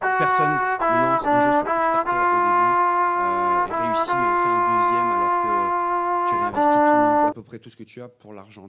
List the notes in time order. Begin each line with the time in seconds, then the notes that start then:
0.02 F#4
0.80 E4
1.24 D4
1.65 E4
2.06 F4
3.70 E4
4.08 F4
6.54 D4